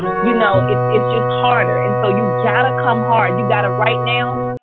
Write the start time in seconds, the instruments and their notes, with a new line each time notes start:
0.00 tuba F#3, trombone F#4, horn A#4, trumpet C#5
0.51 tuba B2, horn B4, trumpet D#5
4.32 tuba B3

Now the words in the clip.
You know, it's, it's just harder. And so you gotta come hard. You gotta right now,